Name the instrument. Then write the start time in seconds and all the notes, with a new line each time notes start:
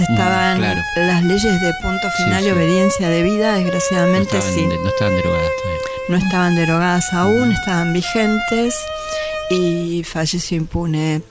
violin
0.00 F5
0.60 G#5
1.21 F#5
1.81 F5
2.40 C#5
3.03 D#5
3.64 C#5
4.24 C5
6.19 G#5
6.80 F#5
8.02 F5
8.64 D#5